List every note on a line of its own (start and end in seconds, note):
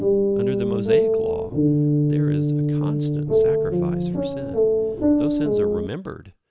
0.00 0.85 G3
0.85 1.50 A3
1.54 3.28 D3
3.28 3.70 A3
3.70 4.14 F3
4.14 4.54 C#4
4.54 4.97 A3
5.01 5.43 D4
5.43 5.87 G#3